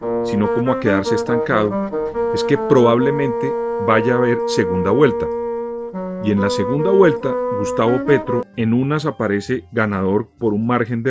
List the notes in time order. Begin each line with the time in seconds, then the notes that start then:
0.01 A#2
0.42 A#3
0.65 C4
0.84 D4
1.04 A#3
1.25 D#3
1.49 F3
1.69 G3
1.90 D#3
2.13 A#3
2.52 A3
2.97 A#3
5.92 F#3
6.35 B3
6.76 A#3
7.19 B3
7.83 C#4
8.04 D#4
8.25 B3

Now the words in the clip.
sino como a quedarse estancado, es que probablemente vaya a haber segunda vuelta y en la segunda vuelta Gustavo Petro en unas aparece ganador por un margen de